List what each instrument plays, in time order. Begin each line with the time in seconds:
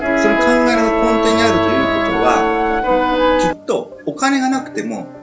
0.00 bassoon C#4, clarinet E4, oboe G#4, flute E5
0.35 bassoon B3
0.73 bassoon A3, oboe C#5
1.76 bassoon G#3
2.10 bassoon A3, flute F#5
2.82 bassoon B3, clarinet D#4, oboe B4
3.17 flute G#5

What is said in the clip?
その考えが根底にあるということはきっとお金がなくても